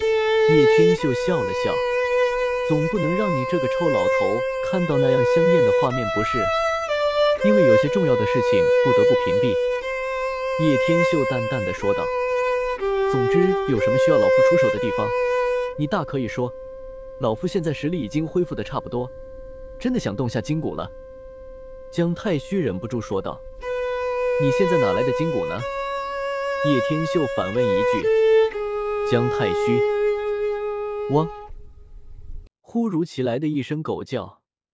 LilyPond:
\new Staff \with { instrumentName = "violin" } { \time 4/4 \tempo 4 = 61 a'4 b'2 c''4~ | c''4 b'4 e''4 d''8 c''8 | b'2 c''2 | b'4 g'4 c''4 b'4 |
c''1~ | c''1 | b'2 cis''2 | b'8 a'8 gis'2. | }